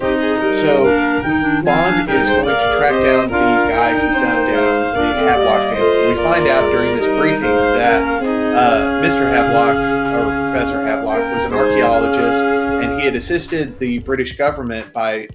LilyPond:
<<
  \new Staff \with { instrumentName = "clarinet" } { \time 4/4 \tempo 4 = 146 dis''2 f''4 g''4 | gis''4 g''4 f''4 dis''4 | f''4 g''2 f''4~ | f''4 dis''2 d''4~ |
d''4 dis''4 f''4 fis''8 f''8 | dis''4 f''2.~ | f''2. g''4 | gis''4 f''2. | }
  \new Staff \with { instrumentName = "violin" } { \time 4/4 g'8 gis'8 ais'2. | f''4 ais'8 c''8 d''4 c''4 | ais'2 c''2 | d''2 c''4 ais'4~ |
ais'2 c''4 ais'4 | gis'1~ | gis'2. ais'4 | c''4 gis'2. | }
  \new Staff \with { instrumentName = "clarinet" } { \time 4/4 dis'2 d'4 dis'8 d'8 | c'8 d'8 dis'4 ais'8 gis'8 g'4 | f'4 dis'2. | d'8 c'8 ais4 f'2~ |
f'4 dis'2 cis'4 | dis'4 cis'2.~ | cis'1 | dis'4 cis'2. | }
  \new Staff \with { instrumentName = "tuba" } { \time 4/4 c'4 g4 ais4 dis4 | f4 g8 gis8 ais4 c'4 | d'4 dis'8 d'8 c'8 ais8 gis4 | ais8 a8 g4 a4 ais4 |
gis4 g4 gis4 ais4 | c'4 cis'2 cis4~ | cis2 cis'4 ais4 | gis4 cis'2. | }
>>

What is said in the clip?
so Bond is going to track down the guy who gunned down the Havelock family. We find out during this briefing that uh, Mr. Havelock or Professor Havelock was an archaeologist, and he had assisted the British government by